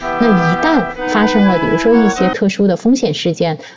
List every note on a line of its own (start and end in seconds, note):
0.00 0.94 E3
0.00 0.96 B3
0.00 0.95 G4
0.00 0.96 E5
0.94 1.42 B3
0.94 1.42 D#4
0.94 1.90 B4
0.94 1.41 F#5
1.41 2.13 E4
1.41 1.90 E4
1.41 1.89 G#5
1.90 2.13 A#3
1.90 2.15 C#5
1.90 2.33 F#5
2.15 2.33 C4
2.15 2.33 D#4
2.15 2.33 D#5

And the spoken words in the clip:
那一旦发生了比如说一些特殊的风险事件，